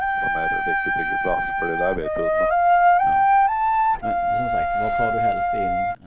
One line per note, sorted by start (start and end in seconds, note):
0.00 1.98 G5
2.02 2.50 D#5
2.50 2.98 F5
2.98 3.47 G5
3.47 3.97 A5
4.01 5.95 F5